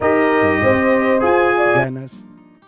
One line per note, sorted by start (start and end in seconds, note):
0.00 0.61 D#4
0.00 1.20 G4
0.00 0.60 A#4
0.00 1.23 D#5
0.62 1.22 C4
0.62 1.54 C5
1.20 1.83 F4
1.20 1.81 G#4
1.20 1.84 G#5
1.57 1.84 D5